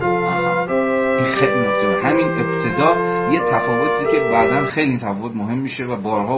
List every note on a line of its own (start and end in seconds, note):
0.00 0.68 F3
0.00 0.67 F4
0.00 0.34 A4
0.00 0.67 F5
0.34 0.66 B4
0.66 1.35 C4
0.66 2.69 G4
0.66 1.34 C5
0.66 1.35 E5
1.35 2.02 G3
1.35 2.02 B4
1.35 2.01 D5
2.01 2.69 E3
2.01 3.35 C5
2.01 2.35 C5
2.35 2.69 A#4
2.69 3.36 F3
2.69 4.03 F4
2.69 3.39 A4
3.38 4.03 A#3
3.38 4.70 A#4
3.38 4.04 D5
4.03 4.37 A3
4.03 4.70 G4
4.03 4.70 E5
4.38 4.70 G3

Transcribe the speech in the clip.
آها. این خیلی نکته همین ابتدا یه تفاوتی که بعدا خیلی تفاوت مهم میشه و بارها